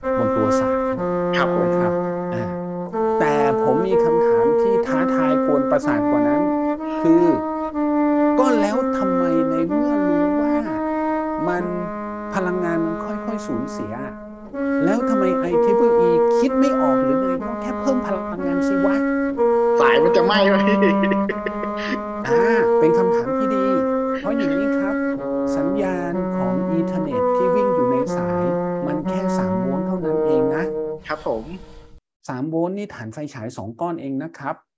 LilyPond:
\new Staff \with { instrumentName = "bassoon" } { \time 4/4 \tempo 4 = 62 c'4 f2 a4 | ais4 c'4 d'4 dis'4 | d'4 c'4 d'4 dis'4 | gis2. cis'8 c'8 |
ais4 c'4 gis4 cis'4 | ais4 g4 gis4 ais4 | c'4 cis'4 cis4 fis4 | b4 f4 fis4 dis4 | }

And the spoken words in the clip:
บนตัวสายครับผมนะครับอ่าแต่ผมมีคำถามที่ท้าทายกวนประสาทกว่านั้นคือก็แล้วทำไมในเมื่อรู้ว่ามันพลังงานมันค่อยๆสูญเสีย แล้วทำไม IEEE คิดไม่ออกหรือไง ก็แค่เพิ่มพลังงานสิวะ สายมันจะไหม้ไว้อ่าเป็นคำถามที่ดีเพราะอย่างนี้ครับ สัญญาณของ Ethernet ที่วิ่งอยู่ในสาย มันแค่สามโวลต์เท่านั้นเองนะครับผมสามโวลต์นี่ถ่านไฟฉายสองก้อนเองนะครับ